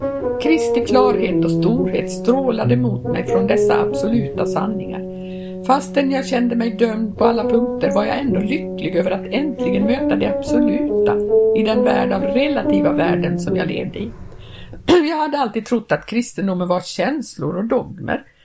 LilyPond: \new Staff \with { instrumentName = "tuba" } { \time 4/4 \tempo 4 = 138 cis'8 b8 ais4 gis8 fis8 e4 | fis2 b,4 b8 ais8 | gis4 cis'8 cis8 fis2~ | fis1~ |
fis8 ais8 b4 cis'4 fis4~ | fis2 b8 cis'8 d'8 cis'8 | d'4 gis4 a4 b4 | cis'4 d'4 f4 fis4 | }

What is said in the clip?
Kristi klarhet och storhet strålade mot mig från dessa absoluta sanningar. Fastän jag kände mig dömd på alla punkter var jag ändå lycklig över att äntligen möta det absoluta i den värld av relativa värden som jag levde i. Jag hade alltid trott att kristendomen var känslor och dogmer,